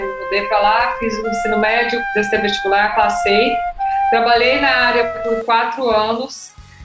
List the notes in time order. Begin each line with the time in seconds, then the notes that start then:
0.00 C5
1.23 F5
1.63 G5
2.90 F5
3.77 G5
4.18 F5
4.38 E5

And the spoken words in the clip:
Me mudei para lá, fiz o ensino médio, prestei vestibular, passei. Trabalhei na área por quatro anos